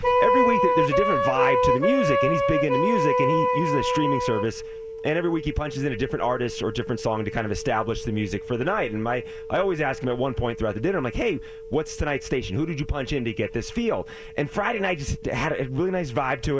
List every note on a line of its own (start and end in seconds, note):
0.02 0.89 B4
0.89 1.34 C#5
1.34 1.79 B4
1.79 2.67 C#5
2.67 4.46 B4
4.46 16.55 A4